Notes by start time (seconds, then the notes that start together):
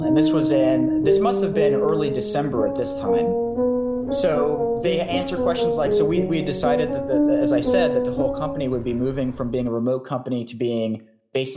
0.00 D#4
1.04 G3
1.52 G#3
2.55 C#4
3.05 A#3
3.55 B3
4.07 C#4
4.34 B3
4.58 A#3
4.83 F#3
5.11 C#4
5.36 B3
5.57 A#3
5.84 G#3
6.14 F#3
6.62 B3
6.88 C#4
7.10 D4
7.65 B3
8.16 C#4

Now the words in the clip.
And this was in, this must have been early December at this time. So they answer questions like, so we, we had decided that, the, as I said, that the whole company would be moving from being a remote company to being based